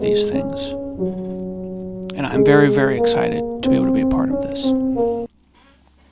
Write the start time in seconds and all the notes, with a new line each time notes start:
0.00 G#3
0.32 C#4
0.97 F#3
2.33 G#3
2.97 A#3
3.64 C4
4.29 C#4
4.62 C4
4.95 A#3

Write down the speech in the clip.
these things. And I'm very, very excited to be able to be a part of this.